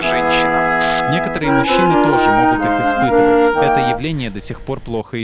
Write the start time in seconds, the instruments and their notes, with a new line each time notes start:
0.00 bassoon E3, clarinet B3, oboe G#4, flute E5
1.41 bassoon C#4, clarinet E4, oboe A#4, flute G5
1.61 bassoon C4, oboe B4, flute G#5
1.68 clarinet F4
1.88 bassoon D4, oboe A#4
2.10 bassoon D#4, flute G5
2.35 clarinet D#4
2.56 bassoon G#3, oboe C5, flute F5
2.81 clarinet D4
2.95 clarinet C4
3.07 bassoon A#3, clarinet D4, oboe A#4
3.52 bassoon D#3, clarinet A#3, flute G5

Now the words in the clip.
женщинам. Некоторые мужчины тоже могут их испытывать. Это явление до сих пор плохо